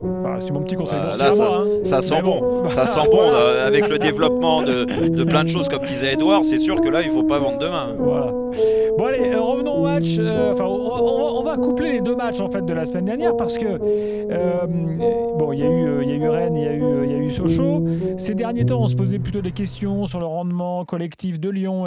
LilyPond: \new Staff \with { instrumentName = "tuba" } { \time 4/4 \tempo 4 = 100 fis2 gis4 fis4 | b4 a4 gis4 b4~ | b16 e4 cis'4 dis'4 e'8 dis'16~ | dis'16 cis'4 b4 a4 b8.~ |
b16 e4 b4 ais4 b8.~ | b2 ais4 gis4 | fis4 ais4 b4 ais4 | b4 e4 fis4 b,4 | }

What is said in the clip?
Bah, c'est mon petit conseil Bah, là, moi. hein. Ça sent bon. bah, Ça sent bon là, avec le développement de, de plein de choses comme disait Edouard. C'est sûr que là il faut pas vendre demain. hein. Voilà. Bon allez, euh, revenons au match. euh, Enfin, on, va- coupler les deux matchs en fait de la semaine dernière parce que euh, bon, il y a eu, il eu Rennes, il y a eu, il y a eu Sochaux. Ces derniers temps, on se posait plutôt des questions sur le rendement collectif de Lyon